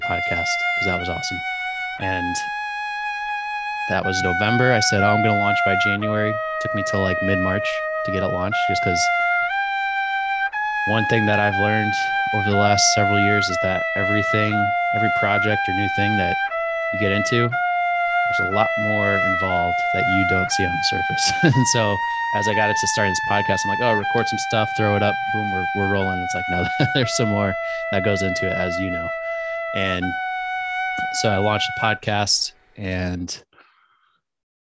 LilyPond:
\new Staff \with { instrumentName = "trumpet" } { \time 4/4 \tempo 4 = 60 f''4 fis''4 gis''2 | fis''4 f''4 dis''2~ | dis''8 f''4 g''4 gis''4 g''8~ | g''8 f''4 e''4 f''4 g''8~ |
g''8 e''4 f''4 e''4 f''8~ | f''8 g''4 ais''4 a''4. | g''2 fis''4 e''4~ | e''2 fis''2 | }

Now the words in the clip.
podcast because that was awesome and that was november i said oh i'm going to launch by january took me till like mid-march to get it launched just because one thing that i've learned over the last several years is that everything every project or new thing that you get into, there's a lot more involved that you don't see on the surface. and so as I got it to start this podcast, I'm like, oh, record some stuff, throw it up, boom, we're we're rolling. It's like, no, there's some more that goes into it, as you know. And so I launched the podcast and